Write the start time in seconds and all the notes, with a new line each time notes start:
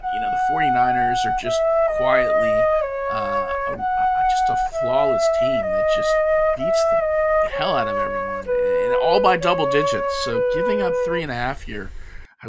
0.00 F#5
1.43 E5
1.87 D#5
2.81 C#5
3.75 F#5
4.71 E5
5.62 D#5
6.58 E5
7.01 D#5
7.50 C#5
8.45 B4
9.39 C#5
10.31 B4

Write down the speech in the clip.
you know, the 49ers are just quietly uh, a, a, just a flawless team that just beats the hell out of everyone and all by double digits. So giving up three and a half here, I